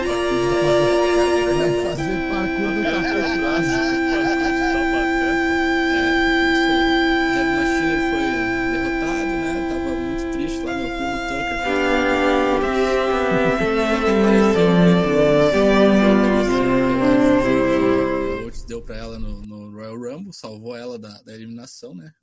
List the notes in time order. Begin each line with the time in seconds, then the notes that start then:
0.00 A#3 F4 D5 A#5
1.96 C4 E4 C5 G5
10.66 F5
11.64 B3 D4 G4
12.61 C4 E5
13.10 B3
13.58 A3 A4
14.06 G3
14.55 F3 D5
15.04 D3
15.50 G3 B3 G4
16.01 F4
16.45 C3 C4
16.51 C5
16.98 D4
17.44 G3 E4